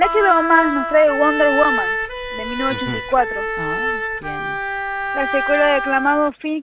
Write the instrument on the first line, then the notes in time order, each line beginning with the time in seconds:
oboe
0.00 E4
1.06 A4
2.09 B4
3.16 A4
4.22 G4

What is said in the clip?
HBO Más nos trae Wonder Woman, de 1984. Ah, bien. La secuela de aclamado film